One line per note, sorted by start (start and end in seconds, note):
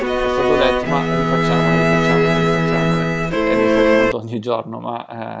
0.00 3.29 B3
0.00 0.83 B3
0.00 0.83 F#4
0.00 0.85 D#5
0.85 3.32 E3
0.85 3.29 G#4
0.85 3.31 E5
3.29 4.12 A3
3.29 4.11 E4
3.29 4.12 C5